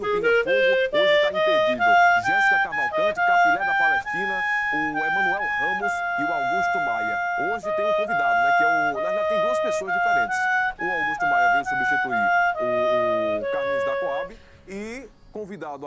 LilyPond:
\new Staff \with { instrumentName = "clarinet" } { \time 4/4 \tempo 4 = 134 gis'8 ais'8 c''4 d''4 dis''4 | f''4 g''4 gis''8 dis''8 f''4 | g''4 gis''2 g''4 | gis''4 f''2.~ |
f''4 dis''4 f''2 | dis''2 f''4 fis''4 | gis''4 f''4 fis''4 f''4 | dis''2 cis''2 | }